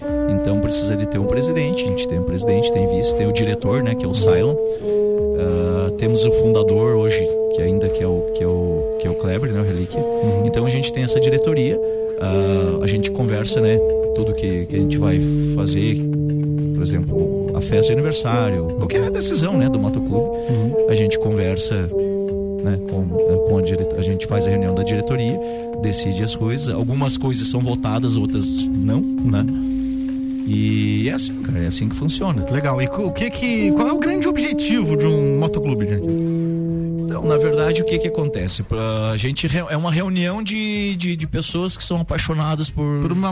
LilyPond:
\new Staff \with { instrumentName = "tuba" } { \time 4/4 \tempo 4 = 50 d'4 b4 ais4 b8 a8 | gis4 a2.~ | a16 ais4 a4 g4 a8.~ | a16 d2 g8 a8 b8 g16~ |
g16 c'8 ais8 a4 g4 a8.~ | a16 ais2 c'4.~ c'16~ | c'2. cis'4 | d'4 gis4 e4 a4 | }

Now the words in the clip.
Então precisa de ter um presidente, a gente tem um presidente, tem vice, tem o diretor, né? Que é o uhum. Cylon. Uh, temos o fundador hoje, que ainda que é o que é o que é o Kleber, né? O Relíquia. Uhum. Então a gente tem essa diretoria, uh, a gente conversa, né? Tudo que, que a gente vai fazer, por exemplo, a festa de aniversário, qualquer decisão, né, do motoclube, uhum. a gente conversa né, com, eh, com a diretoria, a gente faz a reunião da diretoria, decide as coisas, algumas coisas são votadas, outras não, uhum. né? E é assim, cara, é assim que funciona. Legal. E o que que qual é o grande objetivo de um motoclube, gente? Então, na verdade, o que que acontece? A gente é uma reunião de, de, de pessoas que são apaixonadas por, por uma